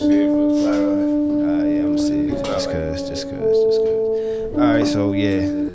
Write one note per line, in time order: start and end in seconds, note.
0.00 2.26 D4
2.28 3.39 C#4
3.39 4.52 A3
4.53 5.67 D4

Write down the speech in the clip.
see it. But Right, right. Uh, yeah, I'm gonna see it. It's not Just cause, just cause, just cause. All right, so yeah. Is it